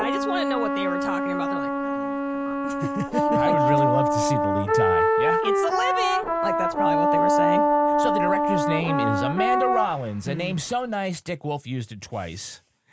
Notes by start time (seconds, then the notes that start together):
0.00 C#4
3.11 D4
4.67 A4
5.43 G4
5.71 F#4
6.26 E4
6.74 D4
8.86 C#4
9.36 F#4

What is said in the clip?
And I just want to know what they were talking about. They're like, really? Come on. I would really love to see the lead die. Yeah. it's a living. Like that's probably what they were saying. So the director's name is Amanda Rollins, a hmm. name so nice Dick Wolf used it twice.